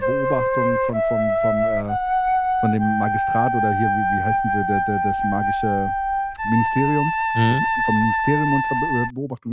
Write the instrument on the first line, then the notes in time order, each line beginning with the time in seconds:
flute
0.00 C5
0.91 E5
1.86 F#5
2.74 G5
6.37 A5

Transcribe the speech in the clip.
Beobachtung von, vom, vom, äh, von dem Magistrat oder hier, wie, wie heißen sie, der, der, das magische Ministerium, mhm. vom Ministerium unter Beobachtung